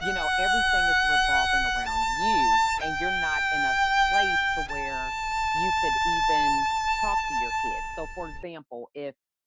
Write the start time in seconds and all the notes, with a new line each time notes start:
0.00 F#5
1.85 A5
2.80 G5
4.68 A5